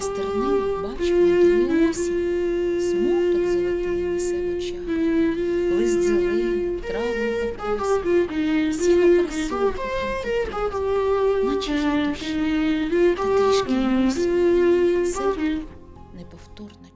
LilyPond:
\new Staff \with { instrumentName = "viola" } { \time 4/4 \tempo 4 = 123 g'2 f'4. e'8 | f'1~ | f'2 e'4 f'4~ | f'2 ais'4. gis'8 |
g'8 f'8 dis'4 f'4 dis'8 g'8 | c''4 ais'8 gis'8 g'2 | d'4 dis'4. f'8 g'4 | c'4 f'2 g'8 dis'8 | }